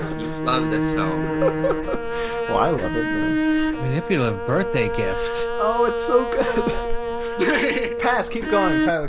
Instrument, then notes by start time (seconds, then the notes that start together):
cello
0.00 D#3
1.84 A#3
2.81 D#4
3.73 A#3
8.44 D#4